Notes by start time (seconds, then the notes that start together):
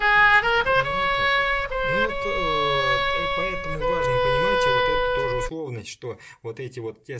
0.00 G#4
0.42 A#4
0.65 C5
0.83 C#5
1.70 C5
2.08 C#5
3.80 B4